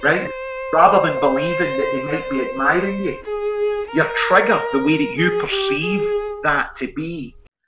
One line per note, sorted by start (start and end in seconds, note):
0.00 3.23 C5
3.25 3.87 G#4
3.87 5.15 A#4
5.15 5.48 G#4
5.50 5.81 G4
5.81 6.46 G#4